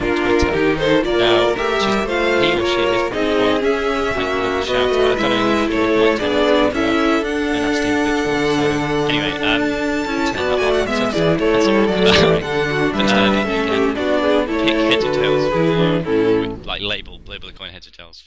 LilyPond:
<<
  \new Staff \with { instrumentName = "violin" } { \time 4/4 \tempo 4 = 116 ais'4. c''8 d''4 e''4 | f''4 cis''4 dis''4 e''4~ | e''4 dis''4 e''4 cis''4 | d''4 e''4 fis''2~ |
fis''2~ fis''8 a''4.~ | a''8 gis''16 fis''16 e''8 d''8 cis''4 d''4 | fis''4 e''2 d''4 | cis''4 b'2 a'4 | }
  \new Staff \with { instrumentName = "violin" } { \time 4/4 f'4 g'8 a'8 ais'2 | c''4 ais'4 gis'2 | fis'4 b'2 a'4 | gis'4 a'2.~ |
a'1 | d''4 e''8 gis'8 a'4. g'8 | a'8 fis'8 b'4 a'8 g'8 fis'8 gis'8 | a'2 gis'4 e'4 | }
  \new Staff \with { instrumentName = "viola" } { \time 4/4 d'4 dis'4 f'4 g'4 | f'2 dis'4 cis'4~ | cis'4 fis'4 e'2 | d'4 e'4 d'2~ |
d'2.~ d'8 e'8 | fis'4 b8 e'4. a4 | d'2 cis'4 d'4 | e'4 fis'4 e'8 d'8 cis'4 | }
  \new Staff \with { instrumentName = "cello" } { \time 4/4 ais4 dis4 ais4 a8 g8 | a4 ais4 c'4 cis'4 | ais4 b8 a8 gis4 a4 | b4 cis'4 d'2 |
d2 d'4. cis'8 | b8 a8 gis8 e8 a8 g8 fis8 e8 | d4 g4 a4 b4 | a4 d4 e4 a,4 | }
>>